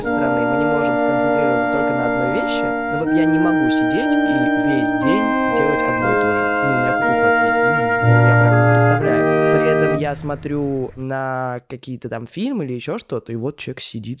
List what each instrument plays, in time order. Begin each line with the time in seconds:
0.00 tuba A#3, horn D4, trumpet A#4, clarinet F5
3.00 horn D#4, tuba D#4, clarinet G5
4.02 tuba D4
5.01 tuba C4, trumpet C5
5.50 tuba A#3
6.01 tuba G#3, clarinet F5
7.00 tuba A#3, trumpet A#4
7.99 tuba A#2, horn D4
8.51 trumpet G#4
9.00 tuba D#3, horn A#3, trumpet G4, clarinet D#5